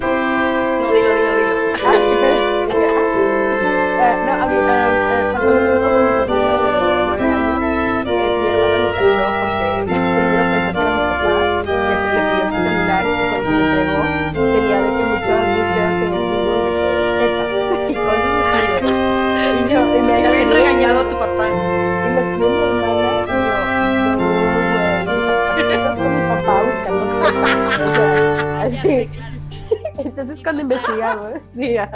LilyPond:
<<
  \new Staff \with { instrumentName = "violin" } { \time 4/4 \tempo 4 = 67 c''2 d''4 c''4~ | c''4 b'4 c''4 d''4 | e''4 d''4 e''4 f''4 | d''4 dis''4 f''4 g''4 |
f''2 d''2 | f''4 dis''4 d''4 c''4~ | c''4 d''4 e''4 f''4 | d''4 c''4 ais'4 a'4 | }
  \new Staff \with { instrumentName = "oboe" } { \time 4/4 g'4 a'4 b'4 a'4~ | a'4 g'4 f'8 e'8 d'4 | g'8 a'8 ais'2 a'4 | f'4 g'4 gis'8 ais'4. |
c''8 ais'8 a'4 ais'2 | d''4 c''4 ais'2 | a'4 ais'8 a'8 g'4 a'4 | f'4 g'8 a'8 d'8 e'8 fis'4 | }
  \new Staff \with { instrumentName = "saxophone" } { \time 4/4 e'2 f'4 e'4 | d'2 c'4 g'8 f'8 | e'4 f'4 g'4 c'4 | d'8 f'8 ais8 dis'4 d'8 dis'8 d'8 |
c'4 f'2~ f'8 g'8 | gis'4 g'4 f'2~ | f'2 c'2 | ais4. a8 ais8 c'8 d'4 | }
  \new Staff \with { instrumentName = "tuba" } { \time 4/4 c'4 a4 gis4 a8 g8 | fis4 g4 a4 b4 | c'4 ais8 a8 g4 f4 | ais8 gis8 g4 f8 ais8 dis4 |
a4 g8 f8 ais2~ | ais4 c'4 d'8 dis'8 f'4 | f4 ais4 c'4 f4 | ais4 e8 fis8 g4 d4 | }
>>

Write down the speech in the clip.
No, dilo, dilo, dilo. Ah, qué pena. Ah, eh, no, a mí eh, pasó lo mismo con mi sobrino de nueve años. Eh, mi hermana lo cachó porque primero pensó que era mi papá, que le pidió su celular y cuando se lo entregó tenía de que muchas búsquedas en Google de que tetas y cosas así, güey. Y yo, y me... Está bien regañado a tu papá. Y me escribió mi hermana y yo, no, güey. Y le dije, aparte que estás con mi papá buscando tetas. O sea, así. Entonces cuando investigamos,